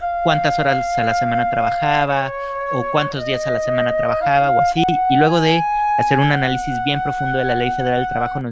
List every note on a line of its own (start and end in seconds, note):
0.00 2.08 F5
2.08 3.13 C#5
3.16 4.21 D#5
4.21 4.73 F5
4.74 5.26 F#5
5.26 6.31 G#5
6.31 8.41 F#5